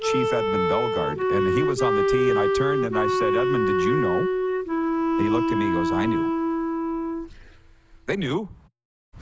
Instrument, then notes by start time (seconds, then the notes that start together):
clarinet
0.00 A4
1.16 F#4
1.76 G4
2.89 F#4
4.65 E4